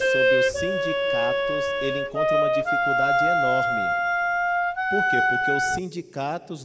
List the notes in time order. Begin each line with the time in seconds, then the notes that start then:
0.00 C5
0.53 C#5
2.13 D#5
2.64 F5
4.75 F#5